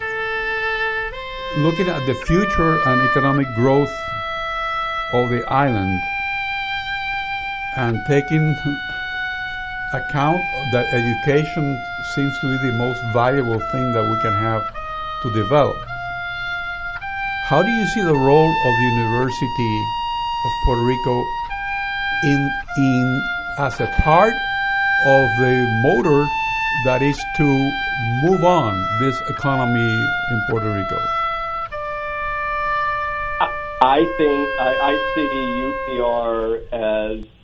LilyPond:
\new Staff \with { instrumentName = "oboe" } { \time 4/4 \tempo 4 = 53 a'4 c''4 d''4 e''4~ | e''4 g''2 fis''4~ | fis''4 g''4 f''2 | e''4 dis''4 f''4 g''4 |
a''4 ais''2 g''4 | f''4 g''2 a''4 | g''4 e''4 f''4 e''4 | d''2 c''2 | }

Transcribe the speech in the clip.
looking at the future and economic growth of the island and taking account that education seems to be the most valuable thing that we can have to develop. How do you see the role of the university of Puerto Rico in in as a part of the motor that is to move on this economy in Puerto Rico? I think I, I see UPR as